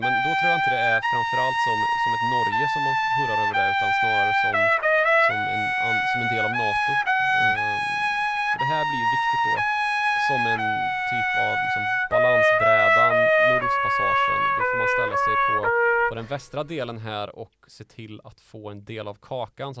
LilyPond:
\new Staff \with { instrumentName = "trumpet" } { \time 4/4 \tempo 4 = 119 g''2 ais''2~ | ais''4 a''2 g''4~ | g''4 e''8 dis''8 e''8 fis''4.~ | fis''4 gis''4 fis''4 gis''4~ |
gis''4 ais''2 gis''4~ | gis''4 fis''2. | dis''4 e''4 dis''4 cis''4~ | cis''4 b'4 cis''4 ais'4 | }